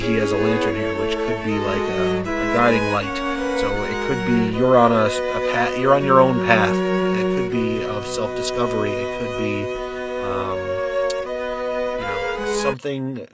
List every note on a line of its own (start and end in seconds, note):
0.00 0.36 C#4
0.00 1.50 E4
0.00 0.74 G#4
0.00 1.47 C#5
0.36 0.74 B3
0.74 1.50 A3
0.74 2.24 A4
1.47 1.88 G#3
1.47 2.25 F#4
1.47 2.22 D#5
1.88 2.24 F#3
2.24 2.99 G#3
2.24 2.62 E4
2.24 2.99 B4
2.24 2.61 E5
2.61 3.00 D#4
2.61 2.98 G#5
3.00 3.75 A#3
3.00 3.75 C#4
3.00 3.37 C#5
3.00 4.51 F#5
3.37 3.75 B4
3.75 4.11 G#3
3.75 12.00 F#4
3.75 4.51 A#4
4.11 4.48 F#3
4.50 6.00 B3
4.50 6.00 B4
4.50 5.99 D#5
5.99 7.50 F#3
5.99 7.50 A#4
5.99 7.49 C#5
7.50 9.75 B2
7.50 10.49 B4
7.50 10.51 D#5
9.76 10.49 B3
10.49 11.23 A#3
10.49 11.24 C#5
10.49 11.25 C#5
11.23 11.98 B3
11.23 12.74 B4
11.23 12.00 D#5
12.00 12.37 A#3
12.00 12.74 G#4
12.00 12.37 F5
12.37 12.74 G#3
12.37 12.56 F#5
12.58 12.74 G#5